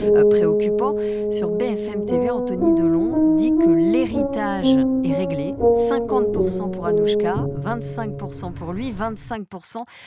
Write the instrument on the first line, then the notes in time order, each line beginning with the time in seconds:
tuba
0.00 G#3
2.08 B3
2.61 E4
3.12 D#4
3.56 E4
4.13 C#4
4.62 C4
5.08 C#4
5.60 A#3
6.08 G#3
6.36 F#3
6.84 G#3
7.36 C#3